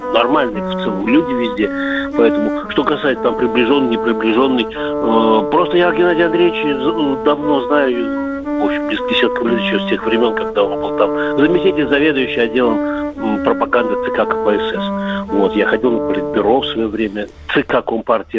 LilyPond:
\new Staff \with { instrumentName = "bassoon" } { \time 4/4 \tempo 4 = 114 b4 fis4 b4 cis'4 | d'4 gis4 a2~ | a4 d2 a4~ | a2 b4 cis'4 |
d'4 b4 g4 a4 | d1 | d'4 cis'4 b4 a4 | g4 a4 d2 | }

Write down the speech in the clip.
нормальные в целом люди везде, поэтому, что касается там приближенный, неприближенный, э, просто я Геннадия Андреевича давно знаю, в общем, десятков лет еще с тех времен, когда он был там заместитель заведующий отделом пропаганды ЦК КПСС. Вот, я ходил на политбюро в свое время, ЦК Компартии